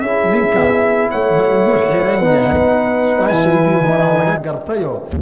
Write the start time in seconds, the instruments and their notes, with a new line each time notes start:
0.00 tuba C#4, trombone E4, horn G#4, trumpet E5
0.55 tuba B3
1.11 tuba A3, horn C#5, trumpet F#5
2.19 tuba B3, trombone D#4, horn B4
3.28 tuba E3, trombone E4, trumpet G#5
3.82 trombone D#4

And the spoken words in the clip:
ninkaas ma igu xiran yahay su'aashaydii horaa laga gartayoo